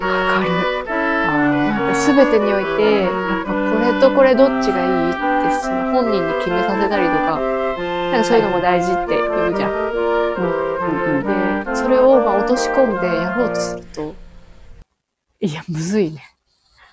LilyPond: <<
  \new Staff \with { instrumentName = "flute" } { \time 4/4 \tempo 4 = 139 cis''4 d''4 e''4 fis''4~ | fis''4 d''4 cis''8 d''16 e''16 cis''4 | b'2 e''2 | g''4 e''2 f''8 a''8 |
g''4 e''4 a''2 | f''4 d''4 dis''4 d''4 | c''2 ais'4 c''4 | d''4 c''2 d''4 | }
  \new Staff \with { instrumentName = "oboe" } { \time 4/4 ais'4 b'4 a'4. b'8 | cis''4. b'4 ais'16 gis'16 ais'4 | b'2 g'2~ | g'2 c''2 |
d''4 c''2.~ | c''4 d''8 c''8 ais'2~ | ais'4 a'4 g'4 f'8 dis'8 | d'4 g'4 f'2 | }
  \new Staff \with { instrumentName = "clarinet" } { \time 4/4 fis'2 e'4 d'4 | cis'4 d'8 fis'8 g'8 cis'8 fis'8 e'8 | d'2 c'2 | d'4 c'4 g'4 f'8 e'8 |
d'4 g'4 f'2~ | f'2 g'4 f'4 | g'4 f'4 d'4 c'4 | ais2 a4 f4 | }
  \new Staff \with { instrumentName = "bassoon" } { \time 4/4 fis4 b4 cis'4 d'4 | ais4 b4 e4 fis4 | g2 c4 c'4 | b4 c'4. b8 a4 |
b4 c'4 f2~ | f4 ais8 a8 g8 a8 ais4 | e4 f4 g4 a4 | ais4 dis4 f4 ais,4 | }
>>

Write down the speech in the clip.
かかる。ああ。なんかすべてにおいて、やっぱこれとこれどっちがいいって、その本人に決めさせたりとか、なんかそういうのも大事って言うじゃん。うんうん。で、それをまあ落とし込んでやろうとすると、いや、むずいね。